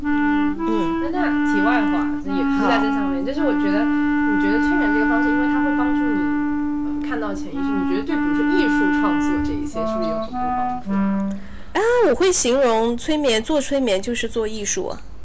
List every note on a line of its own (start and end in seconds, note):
0.00 0.55 D4
0.55 1.10 E4
1.12 2.23 D4
2.23 3.32 C#4
3.32 7.49 D4
7.49 8.05 C#4
8.06 9.71 D4
9.71 10.27 A3
10.29 10.82 B3
10.82 11.37 G3